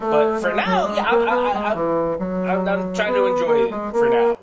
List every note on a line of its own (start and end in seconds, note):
0.00 0.41 A3
0.41 0.63 G#3
0.65 0.83 F#3
0.83 1.05 G#3
1.09 1.28 A#3
1.28 1.49 B3
1.53 1.74 G#3
1.74 2.17 E3
2.18 3.05 F#3
3.05 3.45 B3
3.45 3.67 A#3
3.70 3.92 G#3
3.92 4.35 A#3